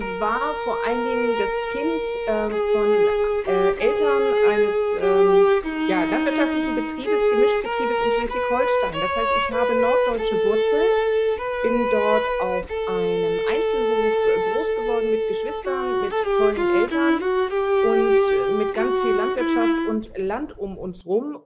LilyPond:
\new Staff \with { instrumentName = "violin" } { \time 4/4 \tempo 4 = 96 ais'1 | gis'4. g'8 gis'2 | g'4 dis'2~ dis'16 gis'8.~ | gis'16 ais'4 b'4 cis''4 b'8.~ |
b'16 a'2 b'4.~ b'16~ | b'16 a'2.~ a'8.~ | a'4 fis'8. a'16 g'8 f'8 e'8 fis'8 | g'2 fis'4 e'4 | }